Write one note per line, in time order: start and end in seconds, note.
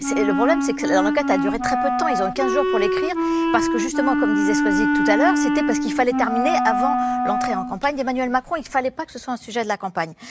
0.00 0.78 C#4
0.78 1.17 D4
1.17 1.56 C#4
1.57 2.34 B3
2.35 3.12 F#4
3.12 3.90 E4
3.91 6.05 D4
6.05 6.24 C4
6.24 7.80 B3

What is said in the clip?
le problème, c'est que l'enquête a duré très peu de temps. Ils ont eu 15 jours pour l'écrire, parce que justement, comme disait Swazik tout à l'heure, c'était parce qu'il fallait terminer avant l'entrée en campagne d'Emmanuel Macron. Il ne fallait pas que ce soit un sujet de la campagne.